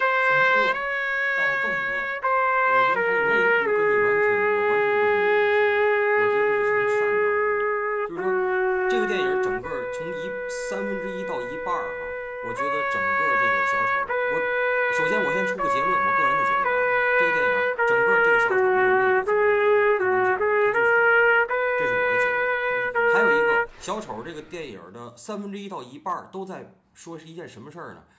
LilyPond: \new Staff \with { instrumentName = "trumpet" } { \time 4/4 \tempo 4 = 81 c''4 cis''2 c''4 | ais'4 gis'2.~ | gis'2. fis'4~ | fis'4 b'2.~ |
b'4 cis''2 b'4~ | b'4 cis''4. b'4. | ais'4 fis'4 gis'4 fis'8 gis'8 | ais'4 b'2 ais'4 | }